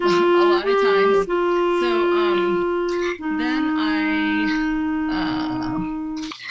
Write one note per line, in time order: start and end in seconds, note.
0.00 0.61 F4
0.62 1.25 G4
1.26 3.16 F4
3.18 6.31 D#4